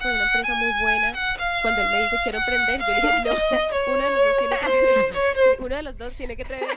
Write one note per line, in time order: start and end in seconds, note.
0.00 0.43 F#5
0.43 1.13 G#5
1.14 1.37 F#5
1.38 2.31 F5
2.32 2.78 F#5
2.79 3.24 F5
3.24 3.71 D#5
3.71 4.64 C#5
4.64 5.10 C5
5.13 5.35 C#5
5.35 5.58 C5